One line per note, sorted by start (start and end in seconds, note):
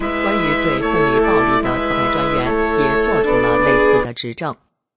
0.00 0.81 G#3
0.00 3.22 E4
0.00 0.79 B4
0.00 0.81 E5
0.79 1.61 A3
0.79 1.60 A4
0.79 1.21 C#5
1.23 1.63 D5
1.61 2.42 G#3
1.61 2.44 B4
1.61 2.44 E5
2.43 3.24 A3
2.43 3.64 A4
2.43 3.24 C#5
3.22 4.05 B3
3.22 4.03 D4
3.22 4.05 D5
3.64 4.04 G#4